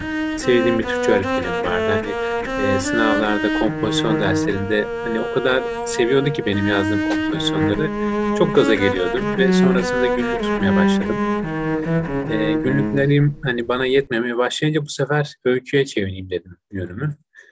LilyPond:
\new Staff \with { instrumentName = "cello" } { \time 4/4 \tempo 4 = 147 dis'4 c'4 b4 c'8 ais8 | a4 ais4 c'4 d'4 | dis'4 dis2 ais4~ | ais1 |
dis'2 dis4 gis4~ | gis4 cis'8 b8 ais8 gis8 fis4 | b4 ais8 gis8 g4 gis4 | dis4 e8 cis8 dis4 gis,4 | }